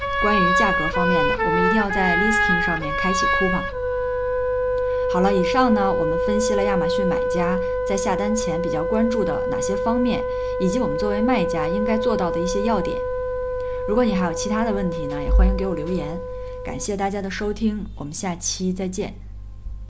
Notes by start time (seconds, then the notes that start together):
0.00 C#5
0.92 B4
1.37 A4
1.88 G#4
2.81 C#5
3.72 B4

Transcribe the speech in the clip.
关于价格方面的，我们一定要在 listing 上面开启 coupon。好了，以上呢，我们分析了亚马逊买家在下单前比较关注的哪些方面，以及我们作为卖家应该做到的一些要点。如果你还有其他的问题呢，也欢迎给我留言。感谢大家的收听，我们下期再见。